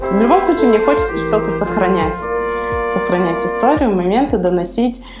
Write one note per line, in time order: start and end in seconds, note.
0.00 0.26 C4
0.00 0.83 E4
0.00 0.55 G4
0.00 2.20 C5
0.26 0.54 B3
0.55 1.09 A3
0.55 1.10 A4
0.83 1.08 F4
1.08 1.64 E3
1.08 1.63 G4
1.08 1.65 A#4
1.64 2.17 F3
1.64 3.79 F4
1.64 2.18 A4
2.17 3.79 A#3
2.17 3.79 A#4
2.17 3.79 D5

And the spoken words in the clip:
В любом случае, мне хочется что-то сохранять. Сохранять историю, моменты, доносить.